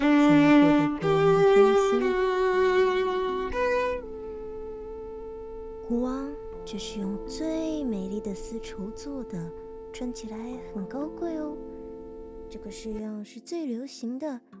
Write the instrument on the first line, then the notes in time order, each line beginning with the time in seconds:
violin
0.00 D4
1.01 G4
2.01 F#4
3.52 B4
4.00 A4